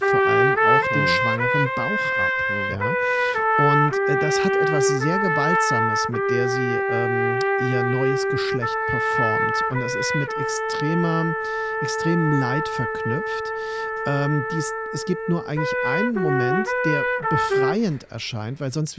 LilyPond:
\new Staff \with { instrumentName = "trumpet" } { \time 4/4 \tempo 4 = 108 g'4 a'8 c''4 b'8 c''4~ | c''4 b'4 a'4 g'4~ | g'4 a'2 g'4~ | g'2.~ g'8 a'8~ |
a'4. b'4 a'4.~ | a'1~ | a'1 | b'4 fis'4 b'4 a'8 g'8 | }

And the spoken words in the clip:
vor allem auch den hm. schwangeren Bauch ab. Hm. Ja? Und äh, das hat etwas sehr Gewaltsames, mit der sie ähm, ihr neues Geschlecht performt. Und es ist mit extremer, extremem Leid verknüpft. Ähm, dies, es gibt nur eigentlich einen Moment, der befreiend erscheint, weil sonst